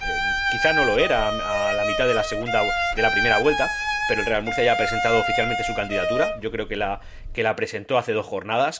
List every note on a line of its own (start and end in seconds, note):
0.00 0.97 G5
0.97 2.45 D#5
2.45 2.95 F5
2.96 3.43 G5
3.43 4.42 G#5
4.46 5.89 F5
5.89 6.38 D#5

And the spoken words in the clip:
Eh, quizá no lo era a, la mitad de la segunda de la primera vuelta, pero el Real Murcia ya ha presentado oficialmente su candidatura. Yo creo que la, que la presentó hace dos jornadas.